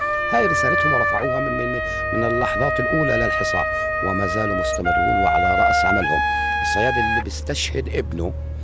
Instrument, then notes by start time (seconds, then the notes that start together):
trumpet
0.00 D5
1.21 D#5
4.84 F5
6.02 G#5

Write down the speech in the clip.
هاي رسالتهم ورفعوها من, من, من اللحظات الأولى للحصار وما زالوا مستمرون وعلى رأس عملهم. الصياد اللي بيستشهد ابنه